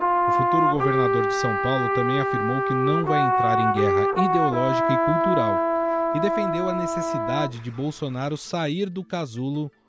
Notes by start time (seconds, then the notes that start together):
0.00 F4
0.79 G4
3.05 F#4
3.76 G4
4.15 F#4
4.52 E4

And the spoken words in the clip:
O futuro governador de São Paulo também afirmou que não vai entrar em guerra ideológica e cultural e defendeu a necessidade de Bolsonaro sair do casulo